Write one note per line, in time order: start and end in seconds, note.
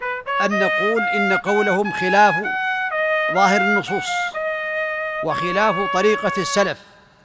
0.00 0.24 B4
0.25 0.49 C#5
0.49 0.95 D#5
0.95 1.43 F5
1.45 1.81 F#5
1.83 2.43 G#5
2.43 2.91 F#5
2.91 3.34 D#5
3.34 3.82 F5
3.86 4.06 F#5
4.06 4.30 F5
4.33 5.28 D#5
5.28 6.70 C#5